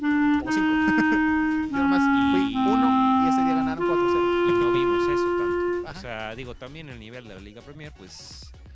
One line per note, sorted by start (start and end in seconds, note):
0.00 0.42 D4
0.44 1.69 D#4
1.69 2.51 C#4
2.51 3.76 C4
3.77 5.85 F4